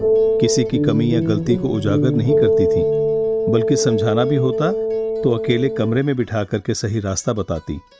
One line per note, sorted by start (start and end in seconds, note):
0.00 0.71 A3
0.71 1.08 D3
1.08 1.45 E3
1.48 1.85 F#3
1.86 2.24 D3
2.26 5.99 A3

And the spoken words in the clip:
किसी की कमी या गलती को उजागर नहीं करती थी बल्कि समझाना भी होता तो अकेले कमरे में बिठा करके सही रास्ता बताती।